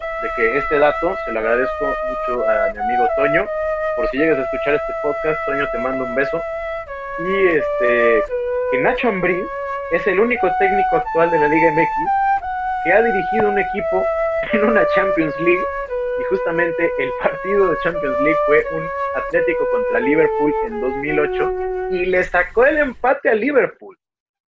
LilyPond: \new Staff \with { instrumentName = "flute" } { \time 4/4 \tempo 4 = 87 e''2 dis''4. e''8 | fis''8 e''8 dis''4 e''2~ | e''2 cis''4 d''4 | b'4 cis''2 fis''4 |
a''4. g''8 fis''2 | e''4 d''4 cis''4 b'4~ | b'4 cis''4 d''4 cis''4 | b'4 a'4 gis'8 fis'4. | }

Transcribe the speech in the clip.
de que este dato se lo agradezco mucho a mi amigo Toño. Por si llegas a escuchar este podcast, Toño, te mando un beso. Y este, que Nacho Ambriz es el único técnico actual de la Liga MX que ha dirigido un equipo en una Champions League y justamente el partido de Champions League fue un Atlético contra Liverpool en 2008 y le sacó el empate a Liverpool